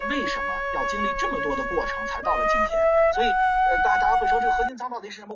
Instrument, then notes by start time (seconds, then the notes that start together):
flute
0.00 C#5
2.23 D#5
2.69 E5
3.12 F#5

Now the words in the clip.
为什么要经历这么多的过程才到了今天？所以，呃，大家大家会说这个核心舱到底是什么？